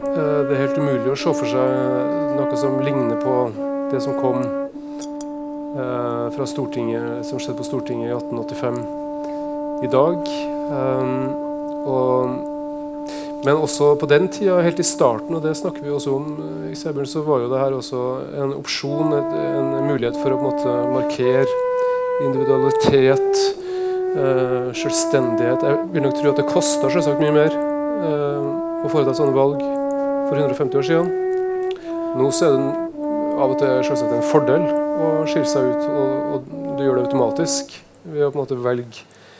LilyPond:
\new Staff \with { instrumentName = "horn" } { \time 4/4 \tempo 4 = 51 cis'4 d'2 cis'4 | d'1~ | d'1~ | d'1 |
e'4 d'4 b'4 a'8 g'8 | fis'4 e'4 d'2 | e'4 cis'4 fis'4 e'4 | d'2. cis'4 | }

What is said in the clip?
Eh, det er helt umulig å se for seg noe som ligner på det som kom uh, fra Stortinget, som skjedde på Stortinget i 1885 i dag. Um, og men også på den tida, helt i starten, og det snakker vi også om, eh, i Sebern, så var jo det her også en opsjon, en mulighet for å på en måte markere individualitet, uh, selvstendighet. Jeg vil nok tro at det kosta selvsagt mye mer uh, å foreta sånne valg for 150 år siden. Nå så er det av og til selvsagt en fordel å skille seg ut, og, og du gjør det automatisk ved å på en måte velge